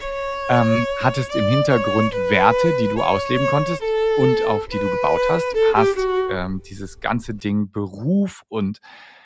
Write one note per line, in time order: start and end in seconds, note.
0.00 1.29 C#5
1.29 1.69 D5
1.69 2.12 C#5
2.12 2.96 B4
2.96 3.80 C#5
3.80 4.65 A4
4.70 5.54 B4
5.54 5.75 A4
5.75 5.96 G4
5.96 6.39 F#4